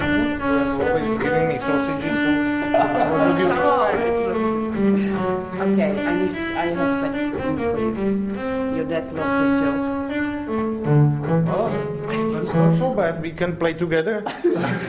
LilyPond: \new Staff \with { instrumentName = "double bass" } { \time 4/4 \tempo 4 = 149 d'4 cis'4 b8 a8 b4 | cis'4 d'2~ d'8. cis'16~ | cis'8. b4 ais4 a4 g16~ | g8. fis4 g4 d'4 e'16~ |
e'8. cis'4 d'8 c'8 ais8 a8 g16~ | g8. c'2 cis'4~ cis'16~ | cis'4 d'4 a4 d4 | e8 fis8 gis4 a4 e4 | }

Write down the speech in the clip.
food. You are always giving me sausages, so what would you Come on, it's not true. Okay, I need. I have bad news for you. Your dad lost his job. Well, that's not so bad. We can play together.